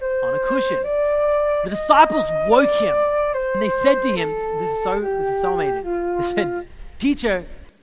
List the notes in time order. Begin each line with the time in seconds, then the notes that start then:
0.00 C5
0.83 D5
1.68 D#5
2.50 D5
3.33 C5
4.16 A4
5.00 G4
5.83 F4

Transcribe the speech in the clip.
on a cushion. The disciples woke him and they said to him, This is so, this is so amazing. They said, Teacher,